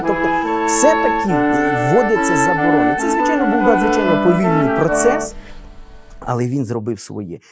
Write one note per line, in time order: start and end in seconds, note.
0.00 0.42 E3
0.00 1.26 E4
0.00 0.45 G#4
0.00 0.43 G#5
0.42 1.26 A3
0.42 1.26 C#5
0.42 1.26 A5
1.26 1.70 D3
1.26 2.10 D4
1.26 3.57 A4
1.26 2.10 F#5
1.71 2.13 D4
2.10 2.55 C#4
2.10 2.51 E4
2.10 2.56 A5
2.51 2.93 D4
2.51 2.96 D4
2.51 2.97 F#5
2.96 3.16 A3
2.96 3.17 C#4
2.96 3.37 A5
3.16 3.36 B3
3.16 4.43 D4
3.36 3.57 C#4
3.36 4.00 F#5
3.58 3.78 B3
3.58 4.42 B4
3.78 3.99 A3
4.01 4.41 G3
4.01 4.84 E5
4.41 4.83 A3
4.41 4.85 C#4
4.41 4.63 A4
4.66 4.86 G4
4.85 5.27 D3
4.85 5.29 A3
4.85 5.28 F#4
4.85 5.30 D5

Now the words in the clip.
Тобто, все-таки вводяться заборони. Це, звичайно, був надзвичайно повільний процес. Але він зробив своє.